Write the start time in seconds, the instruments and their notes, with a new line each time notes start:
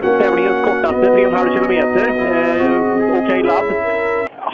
0.00 tuba A#3, trombone C#4, horn F#4, trumpet F#5
0.88 tuba B3, trombone B3, trumpet D#5
1.31 trombone C#4
1.73 trombone D#4
2.17 trombone E4
2.59 tuba C4, trombone F#4, horn G#4
2.99 trombone G#4
3.43 tuba C#4, trombone E4, trumpet E5
3.83 horn A#4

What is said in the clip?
tävlingens kortaste, 3,5 kilometer. Eh, okej ladd.